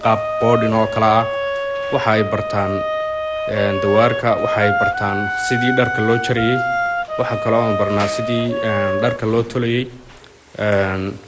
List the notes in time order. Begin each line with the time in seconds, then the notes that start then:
0.00 D#5
0.71 C#5
2.12 D#5
3.53 C#5
4.25 D#5
4.59 F5
4.93 F#5
6.35 F5
7.07 D#5
8.48 C#5